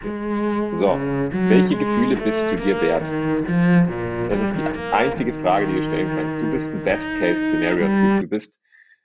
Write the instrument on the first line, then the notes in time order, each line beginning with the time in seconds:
cello
0.03 G#3
0.88 C#3
1.32 F#3
1.71 G#3
2.19 A3
2.57 A#3
3.00 D#3
3.48 F3
3.88 A#2
4.33 G3
4.54 D#3
4.74 A#3
5.16 D#3
6.92 D#4
7.79 G3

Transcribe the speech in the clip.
gehst. So, welche Gefühle bist du dir wert? Das ist die einzige Frage, die du stellen kannst. Du bist ein Best-Case-Szenario-Typ. Du bist,